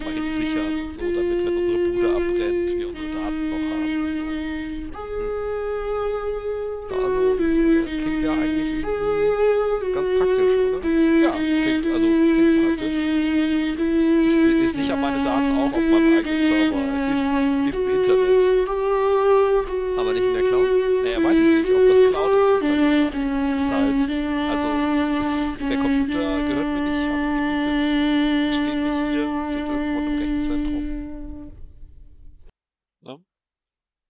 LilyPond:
\new Staff \with { instrumentName = "viola" } { \time 4/4 \tempo 4 = 61 dis'4 f'2 dis'4~ | dis'4 gis'2 fis'8 e'8 | dis'4 gis'4 fis'4 e'8 dis'8 | e'4 dis'4 e'4 cis'4 |
e'8 dis'8 cis'4 fis'4 g'4 | fis'4. e'8 fis'8 g'8 d'8 cis'8~ | cis'8 d'4. cis'8 d'4.~ | d'1 | }